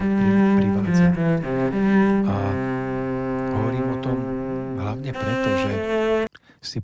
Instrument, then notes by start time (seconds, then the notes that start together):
cello
0.00 G3
0.86 F3
1.15 E3
1.43 C3
1.71 G3
2.28 C3
5.14 C4
5.70 A3